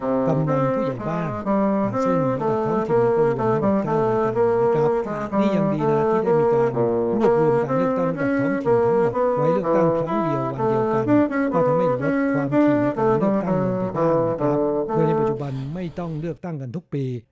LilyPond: \new Staff \with { instrumentName = "bassoon" } { \time 4/4 \tempo 4 = 125 c4 c'4 gis4 g4 | c'4 a4 ais4 a8 g8 | a4 ais4. gis8 g4 | a4 ais4 ais,4 ais4 |
c'4 cis'4 ais4 b4 | e4 e'4 a4 d'8 cis'8 | b4 cis'4 d'4 a8 g8 | fis4 e4 d4 a4 | }